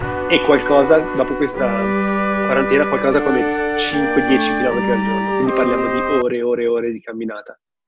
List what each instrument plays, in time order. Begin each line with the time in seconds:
0.00 double bass B3, viola D4, trumpet F#4, flute B4
1.52 double bass G3, viola G4, trumpet B4, flute D5
3.10 double bass D4, viola A4, trumpet D5, flute F#5
3.90 double bass A#3, viola D4, flute G5
4.27 double bass A3
4.67 double bass G3, viola G4, flute A#5
5.44 double bass C4, trumpet C5, flute D#5